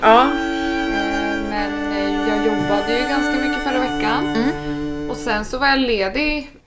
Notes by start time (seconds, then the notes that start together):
0.00 C#4 E4 A4 G5
1.54 D4 F#5
3.87 D3